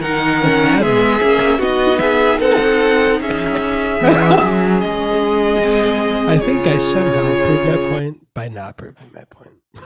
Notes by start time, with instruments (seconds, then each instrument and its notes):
0.00 cello D#3, viola D#4, violin A#4 F#5
0.42 viola C#4
0.80 cello G#3, viola B3, violin G#4 E5
1.21 cello A#3, viola C#4
1.58 cello B3, viola D#4, violin F#4 D#5
1.98 violin G#4 E5
2.39 cello C4, violin A4 F#5
3.20 cello C#4, violin G#4 E5
4.00 cello E3, viola C#4
4.42 cello F#3
4.80 cello G#3, violin D#5
5.61 viola C4
6.40 cello C#3, viola F4, violin C#5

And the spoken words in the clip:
It's a bad muffler. Wow. I think I somehow proved my point by not proving my point.